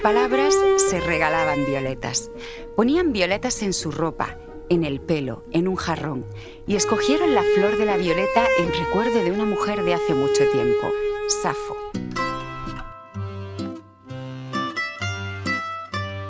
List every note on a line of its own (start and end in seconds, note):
0.00 0.30 G#4
0.30 0.95 G4
0.96 1.92 C5
1.92 6.76 A#4
6.76 8.05 G#4
8.05 8.65 C5
8.65 9.30 A#4
9.33 11.91 G#4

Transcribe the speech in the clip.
palabras, se regalaban violetas. Ponían violetas en su ropa, en el pelo, en un jarrón, y escogieron la flor de la violeta en recuerdo de una mujer de hace mucho tiempo, Safo.